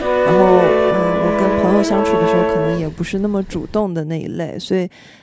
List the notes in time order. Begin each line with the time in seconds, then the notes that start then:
0.00 B3 F#4 B4 D5
0.48 A3
0.93 G#3 E4
1.86 A3 A4 C#5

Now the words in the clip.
然后嗯，我跟朋友相处的时候，可能也不是那么主动的那一类，所以。